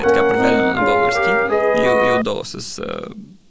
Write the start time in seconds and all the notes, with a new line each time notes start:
0.00 A#3 C#4 A#4 F#5
0.37 C4 D#4
0.75 C#4 F4 G#4 F5
1.12 G4 A#4
1.48 G#3 G#4 B4 D#5
1.84 F#4